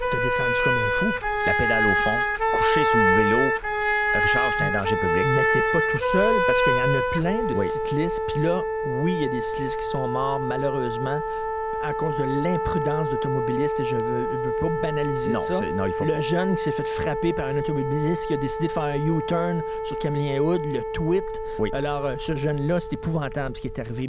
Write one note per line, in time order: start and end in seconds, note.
0.00 1.20 B4
1.21 2.39 G#4
2.39 3.59 A4
3.62 4.82 G#4
4.84 6.01 A4
6.01 7.21 B4
7.23 24.03 A4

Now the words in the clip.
T'as descendu comme un fou. La pédale au fond, couché sur le vélo. Richard, j'étais un danger public. Mais t'es pas tout seul parce qu'il y en a plein de Oui. cyclistes. Puis là, oui, il y a des cyclistes qui sont morts, malheureusement, à cause de l'imprudence d'automobilistes. Et je veux, je veux pas banaliser Non, ça. non, il faut le pas. jeune qui s'est fait frapper par un automobiliste qui a décidé de faire un U-turn sur Camillien Hood, le tweet. Oui. Alors, euh, ce jeune-là, c'est épouvantable ce qui est arrivé.